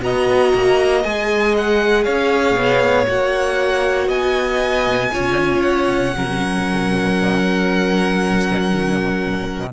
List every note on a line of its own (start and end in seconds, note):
0.00 0.52 B3
0.00 1.02 F#4
0.00 2.05 D#5
0.00 1.03 A#5
0.54 1.04 A#3
1.03 2.06 G#3
1.03 3.06 G#4
1.03 1.54 G#5
1.57 2.03 F#5
2.03 2.56 C#4
2.03 4.08 C#5
2.03 3.05 F5
2.56 3.06 B3
3.07 4.08 A#3
3.07 5.10 F#4
3.07 4.09 F#5
4.08 5.09 B3
4.08 5.10 D#5
4.08 5.61 G#5
5.12 6.15 C#4
5.12 6.13 F4
5.12 6.14 C#5
5.62 9.67 F#5
6.13 9.67 F#3
6.13 9.67 C#4
6.13 9.67 A#4